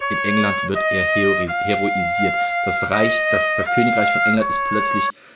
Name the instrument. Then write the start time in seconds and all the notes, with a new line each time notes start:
trumpet
0.00 C#5
0.74 D#5
1.47 F5
2.92 D#5
3.66 F5
4.39 C#5